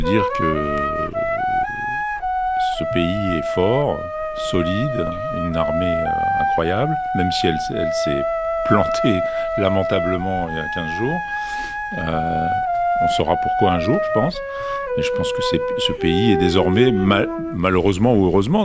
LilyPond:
\new Staff \with { instrumentName = "flute" } { \time 4/4 \tempo 4 = 109 b'8 cis''8 dis''4 e''8 fis''8 gis''4 | fis''4 e''2 dis''4~ | dis''2 e''4 g''4 | fis''2 e''2~ |
e''2~ e''8 fis''8 gis''4~ | gis''2 fis''4 f''4 | fis''4 dis''4 cis''4 b'4~ | b'4 g'4 fis'4 e'4 | }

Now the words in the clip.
dire que ce pays est fort, solide, une armée euh, incroyable, même si elle, elle s'est plantée lamentablement il y a 15 jours. Euh, on saura pourquoi un jour, je pense. Mais je pense que ce pays est désormais, malheureusement ou heureusement